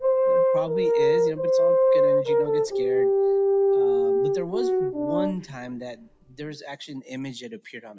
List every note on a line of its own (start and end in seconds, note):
0.00 0.67 C5
0.67 1.34 A#4
1.36 2.26 C5
2.26 2.45 A#4
2.45 2.67 A4
2.70 4.49 G4
4.49 4.93 F#4
4.93 5.37 D4